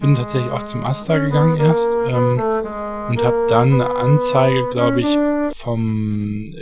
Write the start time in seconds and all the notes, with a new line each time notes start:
0.00 G#3
1.07 C#4
1.30 B3
1.58 A#3
2.12 B3
2.36 A3
2.63 G#3
3.15 A#3
3.69 B3
4.75 C#4
5.00 D4